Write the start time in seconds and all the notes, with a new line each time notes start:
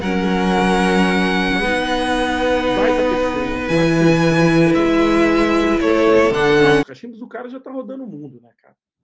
0.00 F#3 C#4 A#4 F#5
1.59 B3 D#4 B4
3.67 E3 E4 G#5
4.74 G#3 E5
5.80 A3 A4 C#5
6.31 D3 D4 F#5
6.60 C#4